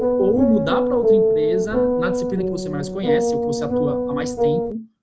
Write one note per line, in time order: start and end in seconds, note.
0.00 0.34 B3
0.37 0.68 C#4
0.68 1.01 B3
1.01 1.69 A3
1.73 2.37 B3
2.37 3.03 F#3
3.03 3.70 A#3
3.70 4.37 B3
4.37 4.71 A#3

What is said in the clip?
ou mudar para outra empresa na disciplina que você mais conhece ou que você atua há mais tempo